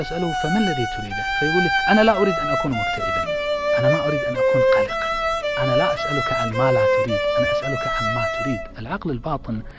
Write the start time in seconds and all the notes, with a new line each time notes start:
0.00 F#5
1.09 G5
2.13 E5
2.72 F5
2.99 E5
3.25 D5
4.34 C5
4.88 E5
5.42 D5
5.96 E5
6.53 C5
7.08 D5
7.62 E5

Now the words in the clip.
أسأله فما الذي تريده؟ فيقول لي أنا لا أريد أن أكون مكتئبا أنا ما أريد أن أكون قلقا أنا لا أسألك عن ما لا تريد أنا أسألك عن ما تريد. العقل الباطن